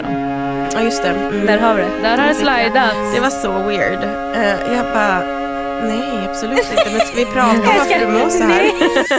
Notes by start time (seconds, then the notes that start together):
0.00 C#3 C#4 G#4 F5
0.67 C#4
1.30 C4 D#4 D#5
1.96 G#5
2.60 G#3 G#4 C5
3.25 C#4 C#5 F5
7.11 G#3 C5 D#5
7.76 A3 F4 F5
8.41 A#3 A#4 C#5